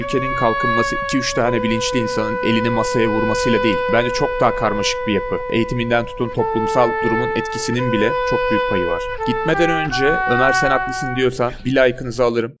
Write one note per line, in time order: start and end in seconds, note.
0.00 1.41 C#5
1.43 6.37 B4
6.37 7.77 A4
7.77 9.18 B4
9.18 9.52 A4
9.52 9.88 G4
9.90 11.31 F#4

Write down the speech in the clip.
ülkenin kalkınması 2-3 tane bilinçli insanın elini masaya vurmasıyla değil. Bence çok daha karmaşık bir yapı. Eğitiminden tutun toplumsal durumun etkisinin bile çok büyük payı var. Gitmeden önce Ömer sen haklısın diyorsan bir like'ınızı alırım